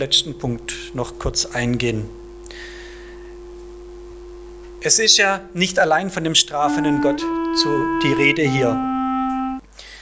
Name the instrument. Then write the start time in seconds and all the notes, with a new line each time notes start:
clarinet
0.00 F4
6.60 D4
7.17 E4
8.41 C4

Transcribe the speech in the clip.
letzten Punkt noch kurz eingehen. Es ist ja nicht allein von dem strafenden Gott zu, die Rede hier.